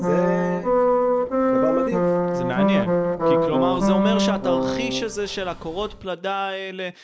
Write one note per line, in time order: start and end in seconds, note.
0.00 0.62 F3
0.62 1.25 B3
1.29 1.90 C4
1.90 2.53 F3
2.55 2.84 G3
2.84 3.16 F3
3.18 3.49 E3
3.49 3.79 C3
3.79 4.40 G3
4.40 5.03 C3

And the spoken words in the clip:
זה דבר מדהים. זה מעניין. כי כלומר זה אומר שהתרחיש הזה של הקורות פלדה האלה,